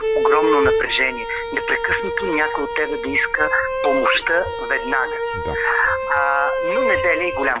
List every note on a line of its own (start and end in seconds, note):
0.00 0.83 A4
0.85 3.35 A#4
3.35 4.18 C5
4.20 5.84 A#4
5.84 7.51 C5